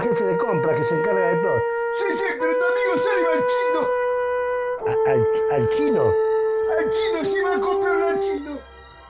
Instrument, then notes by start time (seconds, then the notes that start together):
horn
0.00 A#4
2.38 B4
4.81 A4
7.20 G4